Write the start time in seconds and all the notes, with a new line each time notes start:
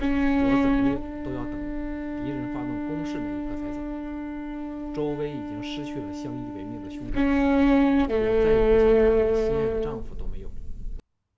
0.00 C#4
0.94 D4
7.14 C#4
8.08 A3